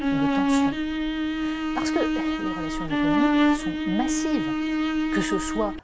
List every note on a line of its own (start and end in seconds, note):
0.00 0.71 C#4
0.71 2.88 D#4
2.89 3.58 D4
3.58 5.75 D#4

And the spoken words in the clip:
de tension. Parce que les relations économiques sont massives, que ce soit